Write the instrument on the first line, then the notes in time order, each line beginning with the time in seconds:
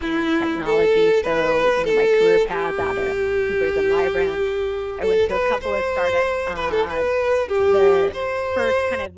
violin
0.01 E4
0.65 A4
1.23 B4
1.84 A4
2.50 G4
5.01 A4
5.29 B4
5.61 C5
6.55 B4
6.71 A4
6.89 B4
7.48 G4
8.13 C5